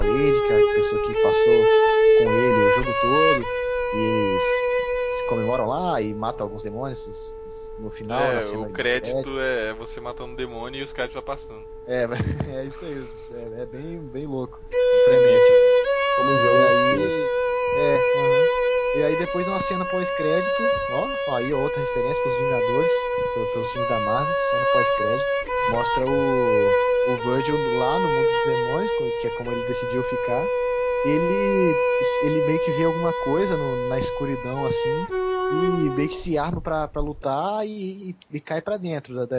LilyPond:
\new Staff \with { instrumentName = "violin" } { \time 4/4 \tempo 4 = 53 gis'4 a'4 b'8 cis''8 b'4~ | b'4 a'2.~ | a'1~ | a'4 b'4 cis''4 b'4~ |
b'4 cis''2 b'4~ | b'4 cis''4. b'16 ais'16 b'4 | ais'2 b'2~ | b'2~ b'8 ais'8 fis'4 | }